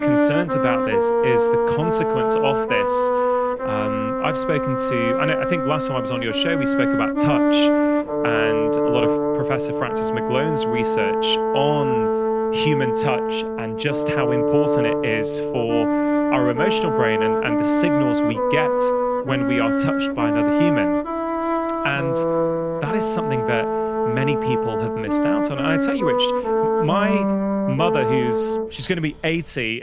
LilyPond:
\new Staff \with { instrumentName = "bassoon" } { \time 4/4 \tempo 4 = 67 d'8 c'8 ais4 a4 b4 | c'2. cis'4 | d'4 d2 a4~ | a2.~ a8 d8~ |
d4. d'4 a4 d'8~ | d'8 b4 cis'4 d'4 e'8~ | e'8 e4 a2~ a8 | d'8 cis'8 b8 a8 g4 a4 | }